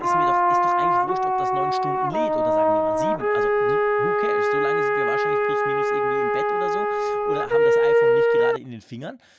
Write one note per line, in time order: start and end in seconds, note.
0.00 1.07 F4
1.07 2.11 F#4
2.11 3.19 D#4
3.19 7.48 G#4
7.50 8.56 A#4